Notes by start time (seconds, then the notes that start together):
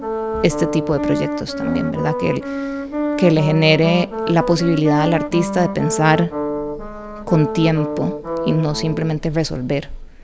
0.00 A3
0.47 D3
0.94 D4
1.47 C#4
1.93 B3
2.38 C#4
2.91 D4
3.35 F#3
3.81 G3
4.10 A3
4.37 B3
4.57 C#4
4.83 D4
5.30 G3
5.77 A3
6.29 D3
6.77 G#3
7.25 A3
7.72 D3
8.22 E3
8.68 A2